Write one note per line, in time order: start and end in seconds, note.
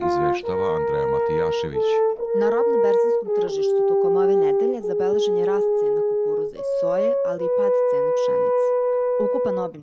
0.00 0.42 F4
0.43 1.72 A#4
1.72 2.16 A4
2.18 3.25 A#4
3.25 3.47 G#4
3.47 4.78 G4
4.79 6.53 G#4
6.55 7.38 C#5
7.38 9.74 B4